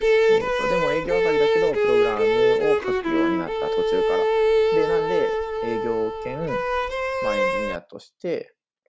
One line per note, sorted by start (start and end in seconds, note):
0.00 0.40 A4
0.40 1.05 B4
1.08 1.73 A4
1.73 2.16 G#4
2.17 2.60 A4
2.60 2.82 G#4
2.83 3.03 F#4
3.03 3.46 E4
3.46 6.47 A4
6.47 6.89 B4
6.89 7.76 C5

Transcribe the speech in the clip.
えっ、と、でも営業上がりだけど、プログラムを書くようになった途中から。で、なんで、営業兼、まあエンジニアとして、